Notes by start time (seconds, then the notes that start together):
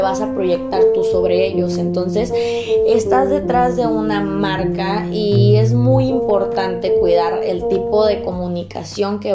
0.00 C4
0.74 A3
1.52 F3
2.29 A#3
2.66 A3
3.04 G3
3.42 F3
3.79 D#3
4.57 F3
5.30 A#2
6.09 A#3
6.84 A3
7.59 A#3